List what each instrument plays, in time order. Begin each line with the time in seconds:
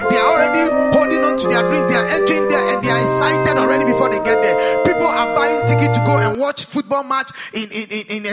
0.00 tuba A3, trombone F4, horn C5, trumpet F5
0.33 tuba B3, trombone D4, horn D5
0.65 tuba C4, trombone D#4, trumpet D#5
1.03 trombone G4, horn C5
1.40 tuba F3, trombone G#4, trumpet D5
2.10 tuba G3, trombone G4, horn B4
2.50 trombone F4
2.81 tuba C3, trombone D#4, horn G4, trumpet C5
3.51 tuba C4
3.86 tuba A#3
4.23 tuba A3, horn C5, trumpet F5
4.91 tuba A#3, horn A#4
5.61 tuba A#2, trombone D4
6.01 horn G#4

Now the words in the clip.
They are already holding on to their drink. They are entering there and they are excited already before they get there. People are buying tickets to go and watch football match in, in, in, in a